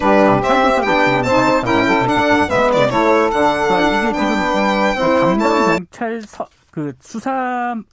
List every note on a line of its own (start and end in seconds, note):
0.00 0.41 G3
0.00 0.41 D4
0.00 1.25 G4
0.00 0.41 B4
0.41 0.82 C4
0.41 0.83 C4
0.41 0.82 E5
0.82 1.24 B3
0.82 1.25 D4
0.82 1.22 G5
1.22 1.64 C4
1.22 1.64 C5
1.22 1.64 A5
1.29 1.62 D#4
1.62 2.05 C#4
1.62 2.04 E4
1.62 1.84 A#4
1.62 2.07 G5
1.85 2.47 A4
2.06 2.47 D4
2.06 2.48 D4
2.06 2.49 F#5
2.47 2.89 G#3
2.47 2.90 B3
2.47 2.88 B4
2.47 2.70 E5
2.72 2.89 D5
2.89 3.31 A3
2.89 3.31 E4
2.89 4.13 A4
2.89 3.31 C#5
3.31 3.72 D3
3.31 4.96 D4
3.31 4.13 F#5
3.72 4.14 D4
4.13 4.53 B3
4.13 4.96 B4
4.13 5.37 G5
4.53 4.94 G3
4.94 5.35 C4
4.94 5.78 E4
4.94 5.37 C5
5.38 5.78 A3
5.38 5.78 C#5
5.38 5.78 A5